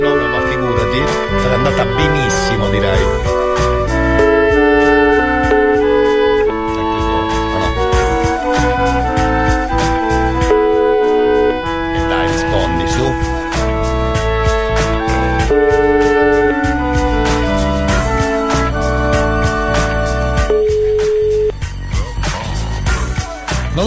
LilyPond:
<<
  \new Staff \with { instrumentName = "flute" } { \time 4/4 \tempo 4 = 93 d''2. g''4 | b'4 d''4 e''4 fis''4~ | fis''4 gis''4 a''2 | fis''2. g''4 |
fis''2 gis''2~ | gis''4 e''2~ e''16 g''8. | fis''2. e''4~ | e''4 d''2. | }
  \new Staff \with { instrumentName = "oboe" } { \time 4/4 a'4 b'2.~ | b'2 a'2~ | a'4 b'4 cis''2~ | cis''4 b'4 a'4 b'4~ |
b'1~ | b'4 cis''2. | a'2 b'2 | a'8 e'8 fis'2. | }
  \new Staff \with { instrumentName = "clarinet" } { \time 4/4 fis'2 g'2~ | g'4 fis'4 e'4 d'4~ | d'2 e'2 | fis'8 e'8 d'8 cis'8 dis'4 e'4~ |
e'4 dis'4 e'2~ | e'2 a'4 e'4 | d'1 | cis'4 a2. | }
  \new Staff \with { instrumentName = "bassoon" } { \time 4/4 d'8 c'8 b8 a8 g8 fis8 e8 fis8 | g8 a8 b4 cis'4 d'4 | c'4 b4 a2 | ais4 b4 c'4 b8 a8 |
b4 b,4 e2~ | e4 a2. | d4 d'8 cis'8 b8 a8 g4 | a4 d2. | }
>>